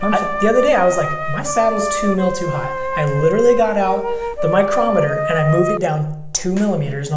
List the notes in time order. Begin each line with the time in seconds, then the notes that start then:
0.00 D5
0.70 D#5
1.44 D5
2.17 C5
3.63 A#4
4.36 D5
5.06 D#5